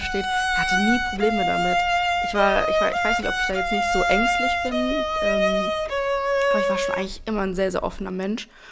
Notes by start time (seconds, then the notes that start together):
0.00 F#5
1.19 F5
2.34 D#5
2.93 F5
3.22 F#5
3.54 F5
4.71 D#5
5.89 C#5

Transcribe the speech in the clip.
steht. Ich hatte nie Probleme damit. Ich war, ich war, ich weiß nicht, ob ich da jetzt nicht so ängstlich bin. Ähm, aber ich war schon eigentlich immer ein sehr, sehr offener Mensch.